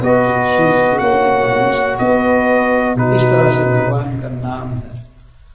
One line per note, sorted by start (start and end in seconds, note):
0.00 0.99 B3
0.00 2.97 F#4
0.00 0.98 B4
0.00 0.98 D#5
0.98 1.98 A#3
0.98 1.99 C#5
0.98 1.96 F#5
1.98 2.95 B3
1.98 2.97 B4
1.98 2.96 D#5
2.95 3.94 B2
2.95 3.95 D#4
2.95 3.95 F#4
2.95 3.96 B4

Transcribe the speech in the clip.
है, लेकिन सूर्य के उगने पर नष्ट हो जाता है। इस तरह से भगवान का नाम है।